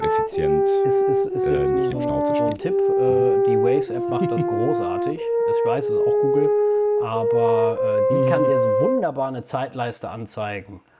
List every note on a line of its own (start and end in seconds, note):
0.00 0.31 A4
0.32 1.29 G4
1.29 1.93 F#4
1.93 2.58 D4
2.60 3.87 G4
3.87 5.16 F4
5.17 5.78 A#4
5.78 7.07 G#4
7.12 7.75 A#4
7.75 9.04 C5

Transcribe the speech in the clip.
effizient ist, ist, ist äh, nicht im Stau zu stehen? So ein Tipp, äh, die Waze-App macht das großartig. Ich weiß, es ist auch Google, aber äh, die mhm. kann dir so wunderbar eine Zeitleiste anzeigen,